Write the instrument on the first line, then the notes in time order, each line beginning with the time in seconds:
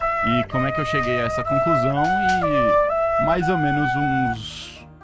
flute
0.00 E5
0.50 D#5
1.44 E5
1.94 F#5
2.42 D5
2.89 E5
3.39 F#5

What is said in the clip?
E como é que eu cheguei a essa conclusão e mais ou menos uns